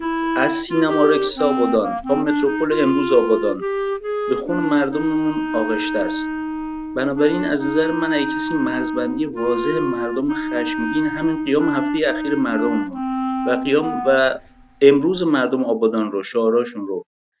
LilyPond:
\new Staff \with { instrumentName = "clarinet" } { \time 4/4 \tempo 4 = 135 e'4. f'8 g'4 c'4 | ais8 c'8 d'8 dis'8 f'2 | g'4 gis'4 d'4 dis'4~ | dis'1 |
d'4 dis'2.~ | dis'4 f'2 dis'4~ | dis'2 d'4 dis'4 | d'4 c'2 b4 | }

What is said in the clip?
از سینما رکس آبادان تا متروپول امروز آبادان به خون مردممون آغشته است. بنابراین از نظر من اگه کسی مرزبندی واضح مردم خشمگین همین قیام هفته اخیر مردممون و قیام و امروز مردم آبادان رو شعاراشون رو.